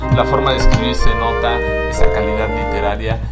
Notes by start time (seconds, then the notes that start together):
0.00 C3 D#4 G4 C5
0.49 C4
0.76 A4
0.97 A#3 F4 A#4 D5
1.21 G#3
1.43 G3 D#4 D#5
1.93 A3 C5 F5
2.42 A#3 D4 A#4
2.67 G#4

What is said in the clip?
La forma de escribir se nota esa calidad literaria